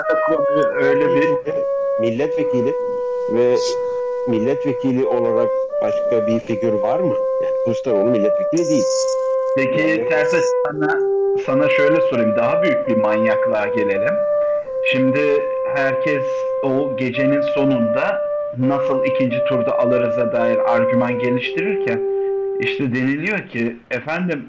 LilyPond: \new Staff \with { instrumentName = "horn" } { \time 4/4 \tempo 4 = 84 dis''8 cis''8 b'4 cis''4 b'4~ | b'2. c''4 | d''4 c''2 d''4 | c''2 b'4 g'4 |
c''4 d''4 c''4 b'8 d''8~ | d''8 c''2.~ c''8 | d''2 c''4 d''4~ | d''8 c''4 b'8 g'2 | }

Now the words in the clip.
de konuyu öyle bir milletvekili ve milletvekili olarak başka bir figür var mı? Yani Kılıçdaroğlu milletvekili değil. Peki yani, terse sana, sana şöyle sorayım. Daha büyük bir manyaklığa gelelim. Şimdi herkes o gecenin sonunda nasıl ikinci turda alırız'a dair argüman geliştirirken işte deniliyor ki efendim